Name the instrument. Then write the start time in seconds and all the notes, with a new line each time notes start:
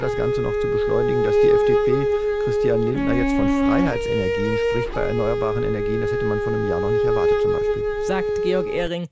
viola
0.00 G#4
2.95 C#4
3.89 A#4
4.92 G#4